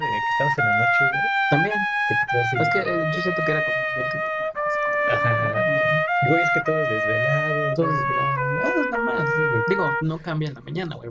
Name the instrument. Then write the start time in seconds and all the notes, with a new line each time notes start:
trumpet
0.00 A#5
0.57 F5
1.12 G5
1.69 G#5
2.27 G5
2.55 F5
2.84 D#5
4.55 D5
5.53 D#5
6.07 F5
6.64 D#5
7.81 C#5
8.36 B4
8.93 A#4